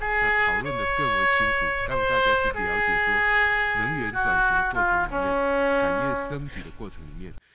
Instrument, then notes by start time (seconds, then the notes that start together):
oboe
0.00 G#4
0.64 C#5
1.89 C5
2.54 G#4
4.13 F#4
4.74 F4
5.11 C#4